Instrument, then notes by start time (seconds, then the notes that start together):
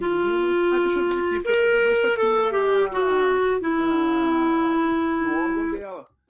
clarinet
0.00 F4
1.45 A#4
2.17 A4
2.52 G4
2.91 F#4
3.60 E4